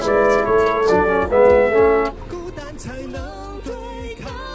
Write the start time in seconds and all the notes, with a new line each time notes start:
0.00 G#3 E4 B4 D5
0.44 A3 A4 C#5
0.87 F#3 D4 D5
1.07 C#4
1.29 G#3 B3 B4 E5
1.70 A3 C#4 A4